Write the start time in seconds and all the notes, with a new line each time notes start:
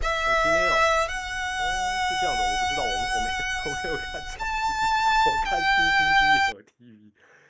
0.02 E5
1.08 F#5
4.39 A5
5.45 G5